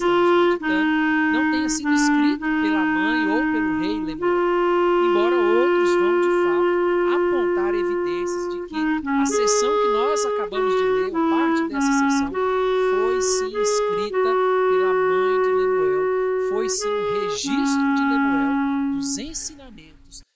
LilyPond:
\new Staff \with { instrumentName = "clarinet" } { \time 4/4 \tempo 4 = 100 f'4 dis'2 d'4 | dis'2. f'4~ | f'1~ | f'2~ f'8 dis'8 cis'8 gis'8~ |
gis'4. fis'4 e'4 cis'8~ | cis'8 fis'2 gis'4 fis'8~ | fis'1 | gis'4 cis'2. | }